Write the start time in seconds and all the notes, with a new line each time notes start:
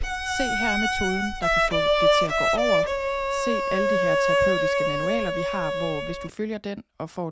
0.03 F#5
1.41 E5
1.71 D5
2.29 E5
2.57 D5
2.86 C#5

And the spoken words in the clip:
se her er metoden, der kan få det til at gå over. Se alle de her terapeutiske manualer, vi har, hvor hvis du følger den og får